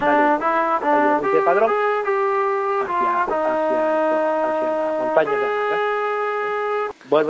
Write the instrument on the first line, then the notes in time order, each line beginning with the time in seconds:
trombone
0.00 D4
0.40 E4
0.81 D4
1.22 G4
1.66 G#4
2.04 G4
2.87 F4
3.29 D#4
5.26 G#4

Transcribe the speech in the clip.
sale desde la calle Ruiz de Padrón hacia, hacia, esto, hacia las montañas de Anaga. Vuelvo